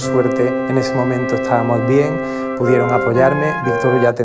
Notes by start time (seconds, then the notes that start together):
0.00 C4 G4 C5 E5
2.60 G#3 C4 F5
2.88 G3
3.13 F3 F4 G#5
3.63 A#3 C#5 G5